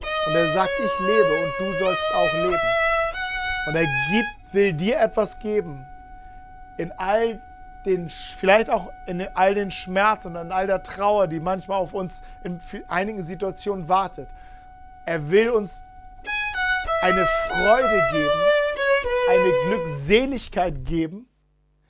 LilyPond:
\new Staff \with { instrumentName = "violin" } { \time 4/4 \tempo 4 = 96 dis''4 cis''2 dis''4 | e''4 fis''4 gis''4 fis''4~ | fis''1~ | fis''1~ |
fis''1~ | fis''1~ | fis''2 gis''8 fis''8 e''4 | fis''8 e''8 d''4 cis''8 b'4. | }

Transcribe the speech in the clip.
Und er sagt, ich lebe und du sollst auch leben. Und er gibt, will dir etwas geben in all den, vielleicht auch in all den Schmerz und in all der Trauer, die manchmal auf uns in einigen Situationen wartet. Er will uns eine Freude geben, eine Glückseligkeit geben,